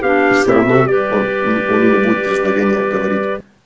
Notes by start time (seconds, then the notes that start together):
0.00 B3 D4 G4 F5
0.44 C4 E4 E5
0.65 F#4 A4
0.85 G3 G4 B4 D5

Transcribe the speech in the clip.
И все равно он, у него не будет дерзновения говорить